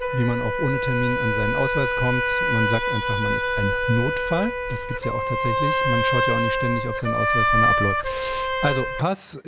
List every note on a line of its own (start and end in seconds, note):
0.00 5.00 B4
5.01 7.01 C5
7.04 8.04 D5
8.04 9.02 C5